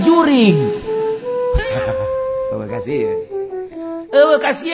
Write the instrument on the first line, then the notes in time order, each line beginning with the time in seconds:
horn
0.00 E4
0.42 G#4
0.84 A4
1.22 B4
1.62 C5
2.67 B4
2.87 A4
3.29 G4
3.49 F#4
3.71 E4
4.09 A4